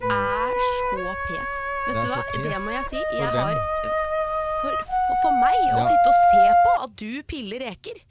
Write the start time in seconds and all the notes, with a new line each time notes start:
0.00 B4
0.96 C#5
2.91 D#5
4.85 F#5
5.82 F5